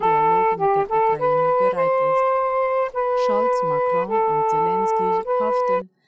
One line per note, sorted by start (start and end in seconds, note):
0.00 0.56 A4
0.56 0.86 G4
0.88 1.18 A4
1.18 1.74 B4
1.74 2.91 C5
2.93 4.07 B4
4.07 5.23 A4
5.24 5.82 B4